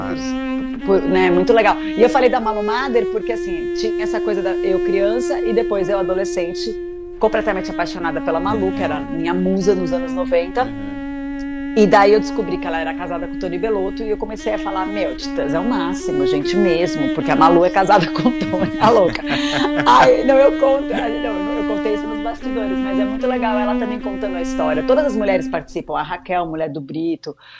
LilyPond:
\new Staff \with { instrumentName = "viola" } { \time 4/4 \tempo 4 = 75 c'4 cis'4 dis'4 gis'8 fis'8 | f'1~ | f'4 dis'4 cis'2 | c'4 cis'2.~ |
cis'2 dis'4 cis'4 | fis'8 f'8 dis'8 cis'8 dis'2 | d'4 dis'4 d'2 | c'4 b4 c'2 | }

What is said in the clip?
têm por né, muito legal. E eu falei da Malu Mader porque, assim, tinha essa coisa da eu criança e depois eu adolescente, completamente apaixonada pela Malu, que era minha musa nos anos 90. Uhum. E daí eu descobri que ela era casada com o Tony Belotto e eu comecei a falar, meu, Titãs é o máximo, gente mesmo, porque a Malu é casada com o Tony, a louca. Ai, não, eu conto, não, eu contei isso nos bastidores, mas é muito legal ela também contando a história. Todas as mulheres participam, a Raquel, mulher do Brito,